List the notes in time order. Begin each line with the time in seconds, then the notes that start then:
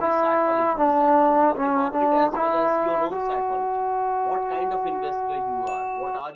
0.00 E4
0.77 D4
1.55 C#4
1.92 D4
2.36 E4
3.11 F#4